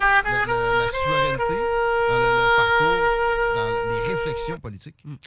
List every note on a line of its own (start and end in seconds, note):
0.00 0.22 G4
0.24 0.47 G#4
0.47 0.92 A#4
0.92 1.38 C5
1.38 4.57 A#4